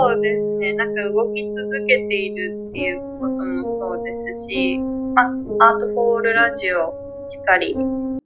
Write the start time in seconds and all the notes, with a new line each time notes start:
0.00 G#3
2.76 C#4
3.19 C4
3.62 A#3
4.54 C4
5.47 G#3
6.35 C#4
7.74 C4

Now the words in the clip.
うですね。なんか動き続けているっていうこともそうですし、まあ、アートフォールラジオしっかり、